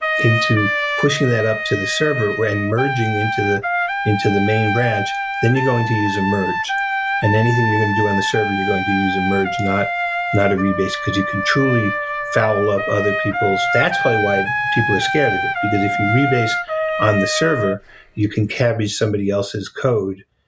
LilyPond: \new Staff \with { instrumentName = "trumpet" } { \time 4/4 \tempo 4 = 108 dis''4 d''4 dis''2~ | dis''4 g''4. f''8 g''4~ | g''2 a''2 | g''4 a''2 g''4~ |
g''4 f''2 d''4~ | d''2. dis''4 | f''4 g''4 gis''4 g''4 | f''2 dis''2 | }